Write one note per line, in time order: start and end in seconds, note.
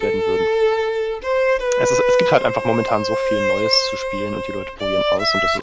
0.00 1.20 A4
1.22 1.59 C5
1.59 2.36 B4
2.36 4.76 C5
4.79 5.19 D5
5.19 5.59 E5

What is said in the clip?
werden würden es, ist, es gibt halt einfach momentan so viel Neues zu spielen und die Leute probieren aus und das ist